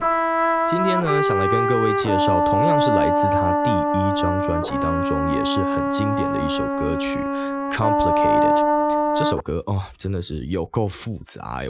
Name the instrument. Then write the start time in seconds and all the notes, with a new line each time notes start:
trombone
0.00 E4
1.06 G4
2.06 D4
4.68 C#4
7.80 D4